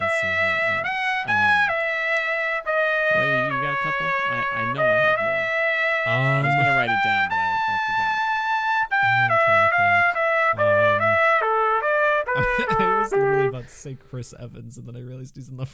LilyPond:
\new Staff \with { instrumentName = "trumpet" } { \time 4/4 \tempo 4 = 142 e''2 fis''4 gis''4 | e''2~ e''16 dis''4.~ dis''16~ | dis''16 cis''2. dis''8.~ | dis''16 e''2. f''8.~ |
f''16 g''4 a''2~ a''8.~ | a''4 g''4 e''4 f''4 | e''4 d''4 e''4 a'4 | d''4 b'4 a'4 g'4 | }